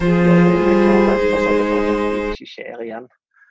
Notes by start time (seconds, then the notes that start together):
0.00 F3 F4 G#4 C5
0.61 G3
1.17 G#3 D#4